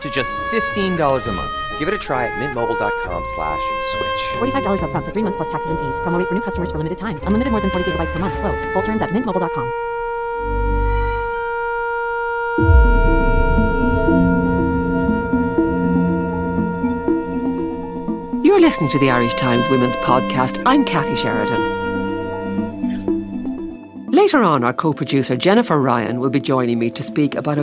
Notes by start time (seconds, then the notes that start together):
0.00 C#5
1.00 D#5
2.05 G#4
2.56 A#4
3.09 C5
5.14 A#4
7.20 C5
8.23 A4
9.29 A#4
18.60 C5
20.65 A#4